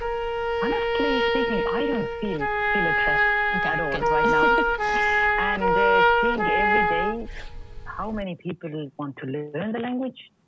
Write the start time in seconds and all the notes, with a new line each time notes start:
0.00 A#4
2.39 G#4
4.00 A#4
4.78 G#4
5.60 A#4
6.37 G#4